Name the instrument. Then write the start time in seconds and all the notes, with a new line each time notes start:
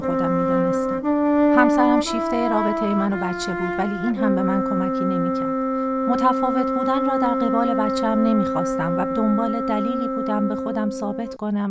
bassoon
0.00 C4
1.02 D4
2.05 E4
3.10 F4
4.14 C4